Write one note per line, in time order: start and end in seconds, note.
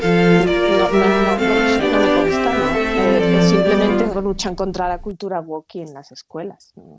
0.00 0.48 F3
0.00 0.89 F4
0.00 0.45 A4
0.00 0.46 F5
0.46 0.91 A#3
0.46 1.37 A#4
0.46 0.91 D5
0.89 1.36 G3
0.89 1.34 G4
0.89 1.38 E5
1.37 1.81 A3
1.37 1.82 C4
1.37 1.79 A4
1.37 1.80 F5
1.79 2.26 B3
1.79 2.28 D4
1.79 2.70 G4
1.79 2.25 D5
2.28 2.51 C4
2.28 3.65 C4
2.28 3.19 E5
2.52 2.74 B3
2.72 2.97 A3
2.72 3.63 A4
2.97 3.20 G3
3.19 3.65 F3
3.19 4.09 D5
3.63 4.11 G3
3.63 4.11 B3
3.63 3.86 G4
3.86 4.09 F4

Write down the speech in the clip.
No, no, no, no lo sé, no me consta, ¿no? simplemente luchan contra la cultura woke en las escuelas.